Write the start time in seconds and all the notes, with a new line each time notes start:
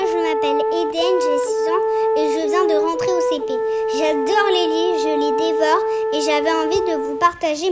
0.00 A4
0.97 B4
1.46 A4
2.40 G#4
2.93 B4
3.39 A4